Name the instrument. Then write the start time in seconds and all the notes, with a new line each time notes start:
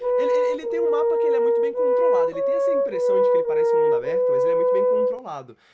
horn
0.00 B4
0.62 A#4
1.74 B4
2.32 C#5
2.91 B4
3.44 A#4
4.03 B4